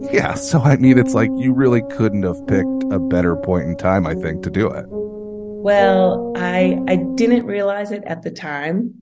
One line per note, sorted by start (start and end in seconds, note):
0.00 0.82 C#4
0.82 1.63 C4
1.63 2.45 C#4
2.45 3.28 C4
3.28 4.10 C#4
4.10 4.91 F#3
4.91 5.73 G#3
5.77 6.59 A#3
6.59 7.41 C4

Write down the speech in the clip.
Yeah. So I mean, it's like you really couldn't have picked a better point in time, I think, to do it. Well, I I didn't realize it at the time.